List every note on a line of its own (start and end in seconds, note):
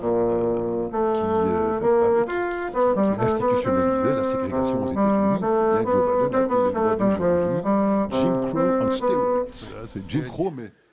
0.00 0.90 A#2
0.91 1.81 A3
1.81 2.26 A#3
2.27 2.71 F4
2.73 2.95 B3
2.95 3.16 G3
3.16 3.39 A3
3.39 3.62 B3
3.63 4.49 C4
4.49 4.93 C3
4.94 5.39 G3
5.40 5.84 A3
5.84 6.28 B3
6.32 6.48 C4
6.48 6.70 B3
6.74 6.96 A3
6.99 7.18 G3
7.18 7.63 F3
7.63 8.07 G3
8.10 8.54 C3
8.54 8.99 C4
9.00 9.44 B3